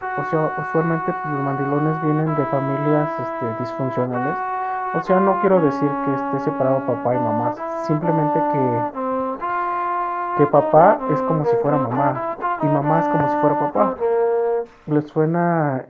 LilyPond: \new Staff \with { instrumentName = "trombone" } { \time 4/4 \tempo 4 = 131 fis'1~ | fis'4 e'2.~ | e'4 fis'2 f'4 | cis'2.~ cis'8 d'8~ |
d'8 e'4 d'2 c'8~ | c'8 f'2~ f'8 dis'8 d'8 | c'4 ais8 c'8 d'8 e'8 f'8 dis'8 | d'2 c'8 ais4. | }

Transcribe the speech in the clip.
O sea, usualmente pues, los mandilones vienen de familias este, disfuncionales. O sea, no quiero decir que esté separado papá y mamá, simplemente que, que papá es como si fuera mamá y mamá es como si fuera papá. ¿Les suena